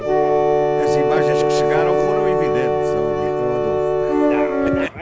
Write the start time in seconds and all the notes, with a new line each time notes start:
0.00 D3 F#4 A4 D5
4.07 D4
4.48 C#4